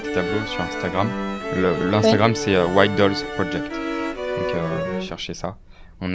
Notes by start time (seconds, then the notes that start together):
0.00 D4 A4 F#5
0.26 C#4
0.45 B3 B4
0.69 A3
0.94 G3 E5
1.40 A3 C#4 A4
2.30 D3 D4 F#5
3.25 D4
3.68 C#4 E4 A#4 E5
4.14 B3 F#4 B4 D5
4.59 E3 G4 C#5
4.83 F#3 F#4 A#4